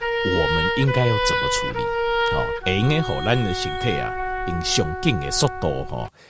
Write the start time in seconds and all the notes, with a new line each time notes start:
0.00 A#4
0.87 B4
1.74 A#4
2.61 F#4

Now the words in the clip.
我们应该要怎么处理？好，应该好，咱的身体啊，用上紧的速度吼。